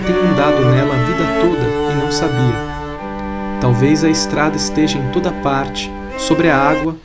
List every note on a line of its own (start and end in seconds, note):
0.00 0.37 F#3
0.00 0.76 F#4
0.00 0.76 D5
0.06 1.12 D4
0.40 0.76 D3
0.76 1.50 A3
0.76 2.98 A4
0.76 1.50 E5
1.12 1.49 C#4
1.50 2.99 D3
1.50 6.13 D4
1.50 2.96 F#5
2.96 6.10 G3
2.96 6.11 B4
2.96 6.85 G5
6.10 6.84 C4
6.10 6.85 D#4
6.10 6.85 C5